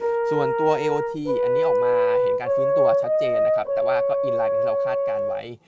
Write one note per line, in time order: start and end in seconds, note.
0.00 1.20 A#4
1.25 2.43 B4
2.43 3.03 C#5
3.03 3.63 D#5
3.65 5.45 C#5